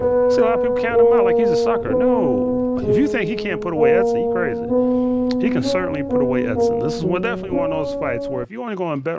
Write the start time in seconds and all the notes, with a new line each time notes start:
0.00 B3
0.91 A#3
1.87 B3
2.82 G#3
3.75 A#3
4.69 B3
5.62 C#4
6.09 B3
6.55 A#3
7.02 F#3
7.52 C#4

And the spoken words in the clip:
See a lot of people count him out like he's a sucker. No, if you think he can't put away Edson, you crazy. He can certainly put away Edson. This is what definitely one of those fights where if you only go and bet